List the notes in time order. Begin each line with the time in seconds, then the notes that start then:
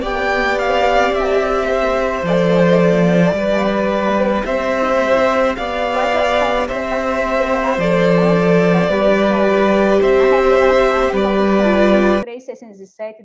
0.00 B3 G4 D5 G5
0.58 F5
1.10 C4 E5
1.66 C5
2.22 F3 A4 D5
3.32 G3 G4 B4
4.44 C4 C5 E5
5.55 B3 D5 F5
6.67 C4 C5 E5
7.77 F3 A4 D5
8.88 G3 G4 B4
10.00 C4 C5 E5
11.12 G3 B4 D5
11.64 F4